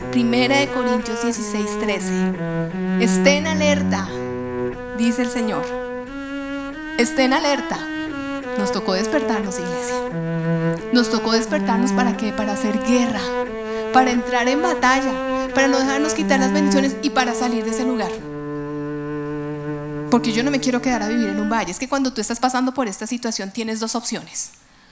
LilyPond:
\new Staff \with { instrumentName = "cello" } { \time 4/4 \tempo 4 = 89 b,4 b8 ais8 gis4 fis8 e8 | fis4 fis,4 b,4 b4~ | b4 cis'4 dis'4 e'8 dis'8 | cis'8 b8 a4 b4 e4 |
a4 g4 c'4. b8 | a4 b4 c'4 b8 a8 | g4 a2 d4~ | d2. d'4 | }